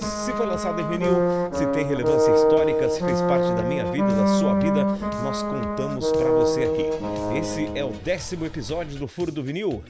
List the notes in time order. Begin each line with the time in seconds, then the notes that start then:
0.00 G#3
0.99 F3
1.50 C#3
2.00 D#3
2.99 F3
3.96 G3
5.00 G#3
5.99 D#3
6.99 G#2